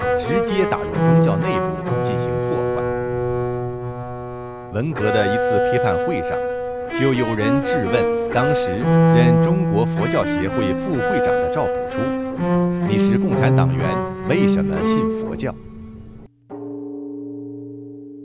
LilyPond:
\new Staff \with { instrumentName = "double bass" } { \time 4/4 \tempo 4 = 126 b8 ais8 gis4 e4 fis4 | b,1~ | b,2~ b,8 b4.~ | b2~ b8 e'8 dis'8 cis'8 |
b8 ais4 b4 e4.~ | e4 e'8 d'8 c'4 b4~ | b4 c'4 f4 g4 | c4 fis4 g4 a4 | }